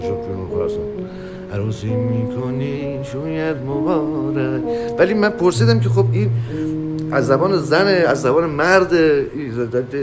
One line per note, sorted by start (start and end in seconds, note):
0.00 0.46 A#3
0.49 0.94 G#3
0.94 1.86 F#3
1.87 2.77 B3
2.77 3.70 C#4
3.70 4.62 D#4
4.62 5.54 A#3
5.54 6.46 A#2
6.49 8.34 D#3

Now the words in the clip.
جنوب خراسان. عروسی می‌کنی شاید مبارک. ولی من پرسیدم که خب این از زبان زن از زبان مرد داره,